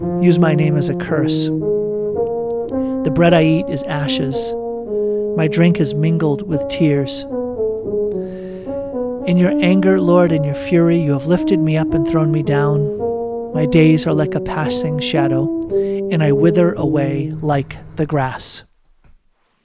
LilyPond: \new Staff \with { instrumentName = "tuba" } { \time 4/4 \tempo 4 = 111 f2 dis4 gis4 | ais4 c'4 cis'4. c'8 | ais4 gis2. | cis'4. b8 a8 gis8 fis4 |
cis'8 b8 cis'8 d'4. cis'4~ | cis'4 dis'4 e'4 gis4 | ais4 b4 fis4 b4 | e'4 g4 gis4 dis4 | }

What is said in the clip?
use my name as a curse. The bread I eat is ashes. My drink is mingled with tears. In your anger, Lord, in your fury, you have lifted me up and thrown me down. My days are like a passing shadow, and I wither away like the grass.